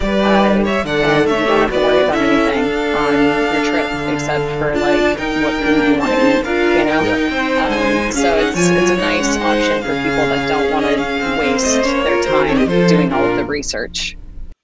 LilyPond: <<
  \new Staff \with { instrumentName = "violin" } { \time 4/4 \tempo 4 = 142 d''4. e''8 fis''4 e''4 | d''4 e''4 f''2~ | f''2.~ f''16 a''8.~ | a''16 g''2 a''4 f''8.~ |
f''16 g''2 gis''4 f''8 fis''16~ | fis''16 gis''4 fis''2 f''8.~ | f''4. dis''8 f''4. dis''8 | cis''4 c''8 cis''16 dis''16 c''4 ais'4 | }
  \new Staff \with { instrumentName = "violin" } { \time 4/4 b'4. cis''8 d''4 cis''4 | b'4 a'2.~ | a'2.~ a'16 d''8.~ | d''16 ais'2 c''4 ais'8.~ |
ais'4~ ais'16 c''2 gis'8.~ | gis'16 cis''2 c''4 gis'8.~ | gis'2. c''4~ | c''8 ais'4 a'16 g'16 a'4 f'4 | }
  \new Staff \with { instrumentName = "viola" } { \time 4/4 g'2 a'4. g'8 | fis'4 e'4 d'2~ | d'2.~ d'16 f'8.~ | f'16 dis'4 d'4 dis'4 f'8.~ |
f'16 dis'2. cis'8 dis'16~ | dis'16 f'4 dis'8 cis'8 dis'4 cis'8.~ | cis'2. c'4 | cis'8 f'8 fis'8 c'8 f'8 dis'8 d'4 | }
  \new Staff \with { instrumentName = "cello" } { \time 4/4 g2 d4 a4 | b4 cis'4 d'2~ | d'4~ d'16 d2 d'8.~ | d'16 dis'4 ais4 c'4 d'8.~ |
d'16 dis'4 c'4 gis4 cis'8.~ | cis'16 f8 fis8 gis2 cis8.~ | cis4 cis'4. c'8 ais8 a8 | ais4 dis4 f4 ais,4 | }
>>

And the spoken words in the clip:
Uh, and you don't have to worry about anything on your trip except for like what food you want to eat, you know? Yeah. Um, so it's it's a nice option for people that don't want to waste their time doing all of the research.